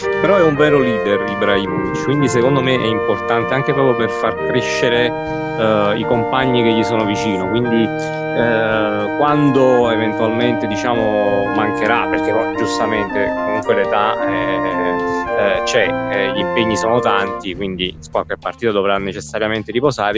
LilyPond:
<<
  \new Staff \with { instrumentName = "trumpet" } { \time 4/4 \tempo 4 = 110 d''4 dis''4 d''4 c''4~ | c''4 d''2. | dis''4 g''2 f''4~ | f''2 g''2~ |
g''4 gis''4 g''2 | gis''2 g''4 ais''4 | a''4 ais''2 a''4 | g''2 a''4 d''4 | }
  \new Staff \with { instrumentName = "horn" } { \time 4/4 ais'4 c''4 ais'2 | a'4 ais'2.~ | ais'1~ | ais'1~ |
ais'1 | c''4 ais'2. | dis''4 d''2 a'4 | d''4 c''2 ais'4 | }
  \new Staff \with { instrumentName = "trombone" } { \time 4/4 g'4 f'2 g'4 | f'1 | dis'2. d'4~ | d'2 dis'2~ |
dis'4 f'4 dis'2~ | dis'4 f'4 dis'4 f'4 | dis'8 f'8 g'4 f'2~ | f'4 e'4 f'2 | }
  \new Staff \with { instrumentName = "tuba" } { \time 4/4 g4 a4 ais4 dis4 | f4 ais2. | g4 dis2 ais4~ | ais2 dis2 |
dis'4 d'4 dis'4 d'4 | c'4 d'4 dis'4 d'4 | c'4 ais4 d'4 c'4 | ais4 c'4 f4 ais4 | }
>>